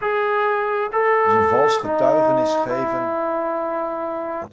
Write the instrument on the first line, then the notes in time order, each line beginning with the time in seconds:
trombone
0.01 G#4
0.92 A4
1.82 D#4
2.68 E4